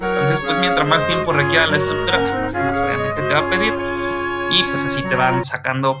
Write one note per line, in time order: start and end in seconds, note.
0.00 0.42 F#3
0.00 0.41 A#4
0.00 0.83 C#5
0.00 0.39 F#5
0.41 0.84 C#4
0.41 1.04 G#4
0.41 0.85 F5
0.83 1.26 G#3
0.83 1.25 C5
0.83 1.25 D#5
1.07 1.26 F#4
1.25 1.67 C#3
1.25 1.68 F4
1.25 1.68 G#4
1.25 2.07 C#5
1.67 1.85 F#3
1.67 2.10 F#4
1.67 2.51 A#4
1.85 2.06 G#3
2.07 2.31 A#3
2.07 2.31 C#4
2.07 2.49 F#5
2.31 2.52 C4
2.31 2.52 D#4
2.52 2.91 C#4
2.52 2.60 F4
2.52 2.72 G#4
2.52 2.95 F5
2.60 2.70 F#4
2.70 3.12 G#4
2.70 3.14 C#5
2.91 3.33 G#3
2.91 3.37 D#5
3.15 3.34 F#4
3.15 3.36 C5
3.34 4.59 C#3
3.34 5.01 F4
3.34 3.77 G#4
3.34 3.76 C#5
3.76 5.43 C#5
3.76 5.02 G#5
4.60 5.02 C#4
5.03 5.43 F#3
5.03 5.26 F#4
5.03 5.43 A#5
5.26 5.43 F4